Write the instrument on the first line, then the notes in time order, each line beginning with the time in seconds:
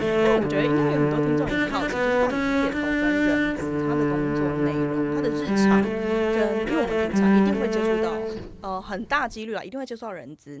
cello
0.00 A3
0.43 D3
1.49 D4
1.70 C#4
1.80 D4
1.91 B3
2.30 C#4
2.72 D4
3.60 D3
5.47 G3
5.84 A3
6.69 A#3
6.88 A3
7.12 G3
7.53 A3